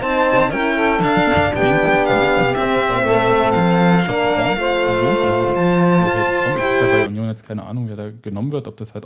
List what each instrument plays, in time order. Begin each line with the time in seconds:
0.00 cello C4, horn D#4, saxophone C5, violin A5
0.50 cello C#4, horn E4, saxophone A#4, violin G5
0.74 saxophone A4
0.99 horn D4, cello D4, violin F5
1.53 cello B3, saxophone G4, violin G5
2.05 violin F5
2.54 horn C4, cello C4, violin E5
3.03 cello A3, saxophone A4
3.51 cello F3, violin F5
4.06 cello A#3, horn D4, saxophone A#4
4.56 cello A3, horn F4, saxophone C5
5.55 cello F3, violin A5
6.06 cello F4
6.57 cello E4, horn G4, violin G5